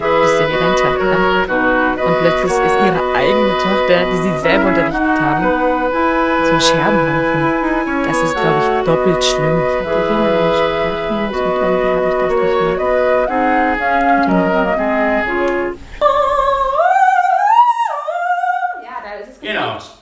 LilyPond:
<<
  \new Staff \with { instrumentName = "flute" } { \time 4/4 \tempo 4 = 122 e''4 dis''4 cis''4 b'4 | dis''4 fis''4 dis''2~ | dis''4 e''4 fis''2 | gis''1~ |
gis''4 fis''4 dis''2 | e''2. dis''4~ | dis''4 cis''4 dis''4 fis''4 | f''4 dis''2 cis''4 | }
  \new Staff \with { instrumentName = "oboe" } { \time 4/4 b'2 ais'4 fis'4 | b'4 cis''4 b'2~ | b'4 ais'8 gis'8 fis'4 b'4~ | b'1 |
cis''2 b'2~ | b'1~ | b'4 cis''4 b'4 gis'4~ | gis'4 ais'4 gis'2 | }
  \new Staff \with { instrumentName = "clarinet" } { \time 4/4 gis'4 fis'2 dis'4 | fis'1~ | fis'4 e'4 dis'2 | e'1~ |
e'4 fis'2. | gis'2. fis'4~ | fis'2. dis'4 | cis'4. c'16 ais16 c'4 f'4 | }
  \new Staff \with { instrumentName = "bassoon" } { \time 4/4 e4 b4 fis4 b,4 | b4 ais4 b2 | b,4 cis'4 dis'4 b4 | e'4 e2 e'8 dis'8 |
cis'8 b8 a4 b2 | e2. b4~ | b4 ais4 b4 c'4 | cis'4 fis4 gis4 cis4 | }
>>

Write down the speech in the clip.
bis in die Rente. Ja? Und plötzlich ist ihre eigene Tochter, die sie selber unterrichtet haben, so ein Scherbenhaufen. Das ist, glaube ich, doppelt schlimm. Ich hatte hier mal meine Sprachmemos und irgendwie habe ich das nicht mehr. Warte mal. Ja, da ist es Genau,